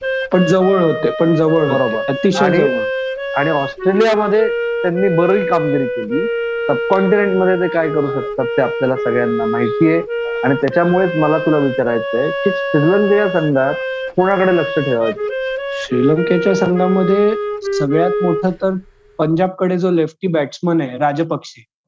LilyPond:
\new Staff \with { instrumentName = "clarinet" } { \time 4/4 \tempo 4 = 104 c''8 cis''8 dis''4. cis''4. | c''4. cis''4 fis'8 gis'8 ais'8~ | ais'8 b'2 ais'4.~ | ais'4. gis'4 ais'4 gis'8~ |
gis'4. ais'4 c''4.~ | c''8 cis''2. c''8~ | c''8 cis''4. dis''16 gis'16 c''8 cis''8 gis'8 | ais'4 gis'4. g'8 gis'4 | }